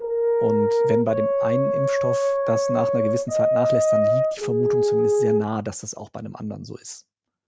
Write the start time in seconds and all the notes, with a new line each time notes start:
0.00 A#4
1.07 C#5
3.28 D#5
4.37 G#4